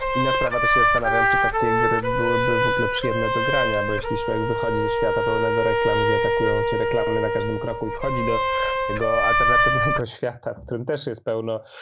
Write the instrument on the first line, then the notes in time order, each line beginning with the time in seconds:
oboe
0.00 C5
0.50 D5
1.03 G4
1.52 A4
2.02 B4
3.01 C5
4.02 A#4
8.00 C5
9.00 D5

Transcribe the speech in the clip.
Inna sprawa też się zastanawiam, czy takie gry byłyby w ogóle przyjemne do grania, bo jeśli człowiek wychodzi ze świata pełnego reklam, gdzie atakują cię reklamy na każdym kroku i wchodzi do tego alternatywnego świata, w którym też jest pełno,